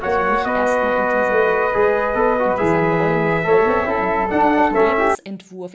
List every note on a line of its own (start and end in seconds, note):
0.00 0.45 A#3
0.00 1.71 F#4
0.00 0.45 C#5
0.00 0.44 F#5
0.44 1.30 B3
0.44 3.46 B4
0.44 2.57 D#5
1.30 1.73 A3
1.73 2.14 G#3
1.73 2.14 G#4
2.14 2.57 B3
2.14 2.36 A4
2.39 2.58 F#4
2.57 3.44 E3
2.57 3.43 G#4
2.57 4.28 E5
3.43 3.66 A3
3.43 3.85 A4
3.43 3.88 C#5
3.66 3.84 B3
3.84 4.27 C#4
3.84 4.28 E4
3.84 4.95 A4
4.29 4.72 D4
4.29 4.73 D4
4.29 4.72 F#5
4.73 5.15 A3
4.73 5.15 C#4
4.73 5.15 E5
4.98 5.15 G4